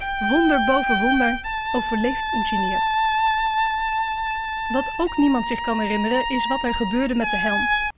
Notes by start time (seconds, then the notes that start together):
0.00 G5
1.43 A5
5.06 A#5
7.20 G#5